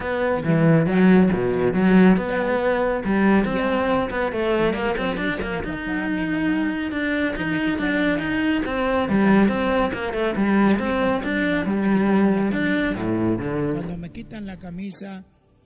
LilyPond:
\new Staff \with { instrumentName = "cello" } { \time 4/4 \tempo 4 = 139 b4 e4 fis4 b,4 | fis4 b2 g4 | c'4. b8 a4 ais8 c'8 | d'8 ais8 dis'2. |
d'4 dis'4 d'4 dis'4 | c'4 g4 c'4 ais8 a8 | g4 c'4 d'4 g4~ | g4 d'4 a,4 d4 | }